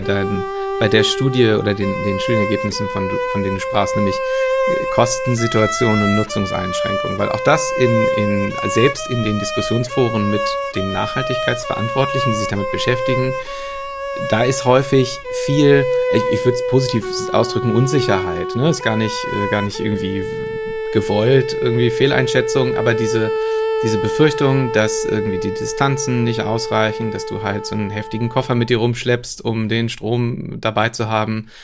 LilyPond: \new Staff \with { instrumentName = "violin" } { \time 4/4 \tempo 4 = 67 g'2 c''4 b'4 | c''2 e''4 d''4 | c''4. cis''8 dis''4 cis''4 | dis''4 cis''4 c''4 cis''4~ |
cis''4 b'2 fis'4~ | fis'4 b'4 a'2~ | a'1~ | a'1 | }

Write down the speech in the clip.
deinen, bei der Studie oder den, den Studienergebnissen, von, von denen du sprachst, nämlich äh, Kostensituationen und Nutzungseinschränkungen, weil auch das in, in, selbst in den Diskussionsforen mit den Nachhaltigkeitsverantwortlichen, die sich damit beschäftigen, da ist häufig viel, ich, ich würde es positiv ausdrücken, Unsicherheit. Ne? Ist gar nicht, äh, gar nicht irgendwie gewollt, irgendwie Fehleinschätzung, aber diese, diese Befürchtung, dass irgendwie die Distanzen nicht ausreichen, dass du halt so einen heftigen Koffer mit dir rumschleppst, um den Strom dabei zu haben